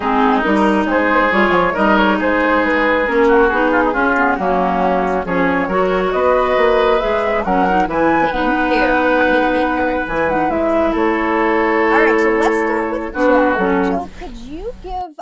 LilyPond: <<
  \new Staff \with { instrumentName = "flute" } { \time 4/4 \tempo 4 = 137 gis'4 ais'4 c''4 cis''4 | dis''8 cis''8 c''4 b'4 ais'4 | gis'2 fis'2 | cis''2 dis''2 |
e''4 fis''4 gis''4 fis''4~ | fis''2. gis''8 fis''8 | e''4 cis''2.~ | cis''2 b'4 a'4 | }
  \new Staff \with { instrumentName = "oboe" } { \time 4/4 dis'2 gis'2 | ais'4 gis'2~ gis'8 fis'8~ | fis'8 f'16 dis'16 f'4 cis'2 | gis'4 ais'4 b'2~ |
b'4 ais'4 b'2~ | b'1~ | b'4 a'2.~ | a'2 fis'2 | }
  \new Staff \with { instrumentName = "clarinet" } { \time 4/4 c'4 dis'2 f'4 | dis'2. cis'4 | dis'4 cis'8 b8 ais2 | cis'4 fis'2. |
gis'4 cis'8 dis'8 e'4 dis'4~ | dis'2. e'8 dis'8 | e'1~ | e'2 d'4 cis'4 | }
  \new Staff \with { instrumentName = "bassoon" } { \time 4/4 gis4 g4 gis4 g8 f8 | g4 gis2 ais4 | b4 cis'4 fis2 | f4 fis4 b4 ais4 |
gis4 fis4 e4 b4~ | b2. e4 | gis4 a2.~ | a2 b4 fis4 | }
>>